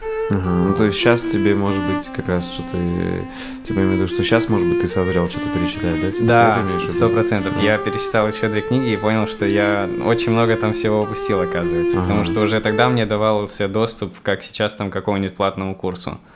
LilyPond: \new Staff \with { instrumentName = "viola" } { \time 4/4 \tempo 4 = 147 a'4 g'4. f'8 e'4 | d'4 c'2.~ | c'4 e'4 f'8 e'8 f'4 | ais'4 d'4 dis'4 f'4 |
g'4 f'4 d'4 g'4 | a'2. e'4 | f'2. g'4~ | g'8 f'4 e'16 d'16 e'4 a'4 | }